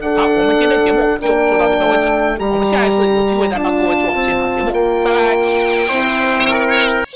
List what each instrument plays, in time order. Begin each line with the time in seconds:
0.00 bassoon D4, horn A4, trumpet D5, oboe F#5
1.19 bassoon A#3, horn D4, oboe G5
1.79 bassoon A3
2.37 bassoon G3, horn G4, oboe A#5
3.54 bassoon D4, horn F4, oboe A5
4.13 bassoon C4
4.72 bassoon A#3, oboe G5
5.87 bassoon C4, horn E4, trumpet C5
6.49 trumpet A#4